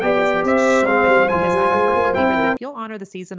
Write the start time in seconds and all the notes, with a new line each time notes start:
0.00 B3 G4 D5 G5
0.43 C4 C5 E5
0.86 G#3 C4 F5
1.07 G3
1.28 F3 F4 G#5
1.52 G3
1.71 G#3
1.95 A#3
2.14 C4 E4 G5
2.36 A#4